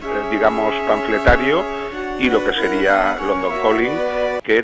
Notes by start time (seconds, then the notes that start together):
0.00 C#4 G#4 C#5 E5
1.90 D4 F#4 F#5
2.22 B4
2.52 C#4 E4 A#4
2.86 B3 D4 B4
3.15 A#3 C#4 C#5
3.49 F#4 E5
3.79 B3 B4 D5